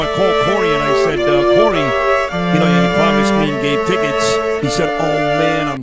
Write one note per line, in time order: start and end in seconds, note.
0.00 1.15 A3
0.00 0.86 A4
0.00 0.55 D5
0.00 1.16 E5
0.55 1.12 C#5
0.86 1.12 G4
1.12 2.30 A#3
1.12 1.69 F4
1.12 1.73 D5
1.12 1.74 D5
1.71 2.28 G4
1.71 2.30 C#5
1.71 2.28 E5
2.28 2.90 F3
2.28 5.77 A4
2.28 3.45 D5
2.28 3.43 F5
2.92 3.48 G3
3.46 4.60 A3
3.46 4.61 C#5
3.46 4.62 E5
4.60 5.75 D4
4.60 5.77 D5
4.60 5.77 F5